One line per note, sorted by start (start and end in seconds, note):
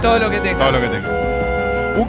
0.00 1.00 F#3
0.00 1.02 C#4
0.00 1.03 A#4
0.00 1.02 F#5
1.02 2.01 G#3
1.02 2.01 B3
1.02 2.01 G#4
1.02 2.01 F5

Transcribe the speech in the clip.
Todo lo que tengas. Todo lo que tenga. Un